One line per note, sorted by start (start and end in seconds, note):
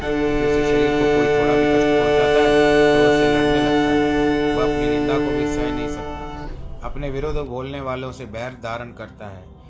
0.00 6.47 D3
0.00 6.47 D4
0.00 6.46 A4
0.00 6.47 F#5